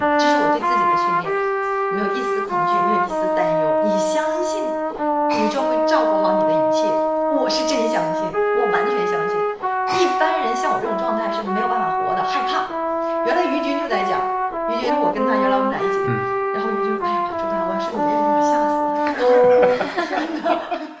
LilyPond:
\new Staff \with { instrumentName = "trombone" } { \time 4/4 \tempo 4 = 97 d'4 f'4 g'2 | f'4 dis'2. | d'4 dis'2.~ | dis'4. gis'2 fis'8~ |
fis'4. e'4 fis'4.~ | fis'8 e'2 fis'4 e'8 | d'8 c'4 g'2 f'8 | e'4 d'2 b4 | }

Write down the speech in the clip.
这是我对自己的训练，没有一丝恐惧，没有一丝担忧。你相信宇宙会照顾好你的一切，我是真相信，我完全相信。一般人像我这种状态是没有办法活的，害怕。原来于军就在讲，于军我跟他原来我们俩一起，然后于军说：“哎呀妈，朱丹，我要是你，我他妈吓死了！”真的